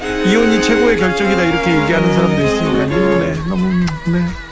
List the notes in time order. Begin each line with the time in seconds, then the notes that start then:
0.00 C4 D#4 G#4 F#5
0.96 C#4 F5
1.22 C4
1.47 A#3 A#4
1.72 G#3
1.92 F#3 D#5
2.39 G#3 C4 G#4
2.64 F#4
2.89 C#3 G#3 F4 C#5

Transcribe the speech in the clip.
이혼이 최고의 결정이다 이렇게 얘기하는 사람도 있으니까요. 네. 너무, 네.